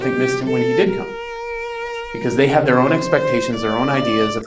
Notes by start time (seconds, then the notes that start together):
0.00 G4
0.46 A4
0.86 A#4
2.66 C5
3.52 D5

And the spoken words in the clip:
think, missed him when he did come. Because they had their own expectations, their own ideas of